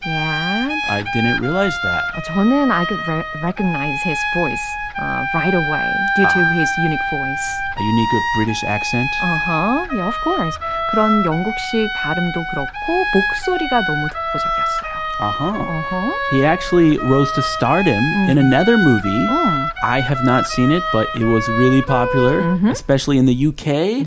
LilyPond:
\new Staff \with { instrumentName = "oboe" } { \time 4/4 \tempo 4 = 85 g''4 gis''8 g''8 f''4 dis''4~ | dis''4 gis''2 g''4~ | g''2. ais''4 | gis''2 dis''4 e''4 |
fis''2 gis''4 fis''4 | e''4 dis''4 cis''2 | dis''4 gis''4 fis''4 e''4 | fis''8 e''8 dis''4 cis''4 b'4 | }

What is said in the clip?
Yeah. I didn't realize that. 어, 저는 I could re- recognize his voice uh, right away due to his unique voice. A unique British accent. Uh-huh. Yeah, of course. 그런 영국식 발음도 그렇고 목소리가 너무 독보적이었어요. Uh-huh. Uh-huh. He actually rose to stardom in another movie. I have not seen it, but it was really popular, especially in the UK.